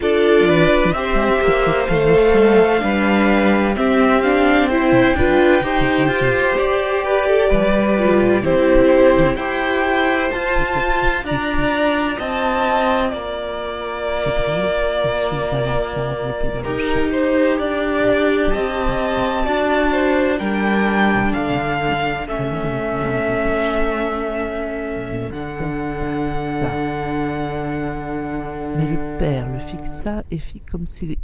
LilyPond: <<
  \new Staff \with { instrumentName = "violin" } { \time 4/4 \tempo 4 = 64 d''4 e''4 f''2 | e''8 f''8 g''2 d''4~ | d''4 c''4 g''4 a''4 | ais''4 a''4 ais''2~ |
ais''2.~ ais''8. a''16~ | a''4.~ a''16 g''4 f''4 e''16~ | e''2. fis''4~ | fis''1 | }
  \new Staff \with { instrumentName = "violin" } { \time 4/4 a'8 b'8 c''2 b'4 | g'4 c''8 b'8 c''4. b'16 a'16 | b'4 g'4 c''2 | d''4 dis''4 d''2~ |
d''4.~ d''16 ais'8 c''8 d''4 dis''16~ | dis''8. d''8 c''8 ais'4 a'4~ a'16~ | a'1~ | a'1 | }
  \new Staff \with { instrumentName = "viola" } { \time 4/4 f'4 g'4 a'4 d'4 | c'8 d'8 e'8 f'8 g'2~ | g'8 f'8 e'4 g'4 f'4~ | f'1~ |
f'4.~ f'16 g'2~ g'16~ | g'8. fis'4 d'2 cis'16~ | cis'2. d'4~ | d'1 | }
  \new Staff \with { instrumentName = "cello" } { \time 4/4 d'4 c'8 ais8 a4 g4 | c'4. d'8 dis'8 f'8 g'4 | g4 c'4 e'4 f'4 | d'4 c'4 ais2~ |
ais4.~ ais16 dis'4 d'4 c'16~ | c'8. d'4 g4 d4 a16~ | a2. d4~ | d1 | }
>>